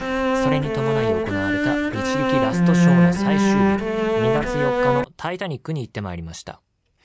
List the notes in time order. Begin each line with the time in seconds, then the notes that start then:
0.00 C4
0.63 A3
1.29 D4
1.93 C4
2.52 F3
3.16 G3
3.79 A3
4.44 B3